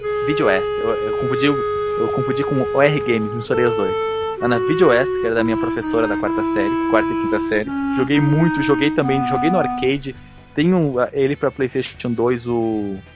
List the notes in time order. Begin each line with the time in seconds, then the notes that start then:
0.00 G#4
3.47 A4
4.37 F#4
5.33 E4
5.78 D#4
6.22 E4
7.62 C#4
8.11 D#4
8.99 B3